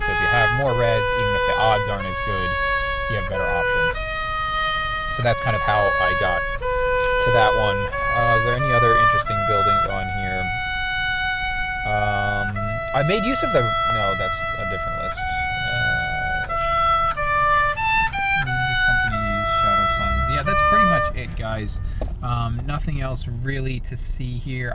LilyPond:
\new Staff \with { instrumentName = "oboe" } { \time 4/4 \tempo 4 = 91 gis'4 b'2 cis''4~ | cis''4 b'4 dis''2 | cis''2 b'2 | cis''4 d''4 e''4 fis''4~ |
fis''2. e''4~ | e''2. fis''4~ | fis''4 e''4 d''4 a''8 g''8 | fis''4 e''2 d''4 | }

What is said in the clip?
So, if you have more reds, even if the odds aren't as good, you have better options. So, that's kind of how I got to that one. Uh, is there any other interesting buildings on here? Um, I made use of the. No, that's a different list. Uh, media companies, Shadow Suns. Yeah, that's pretty much it, guys. Um, nothing else really to see here.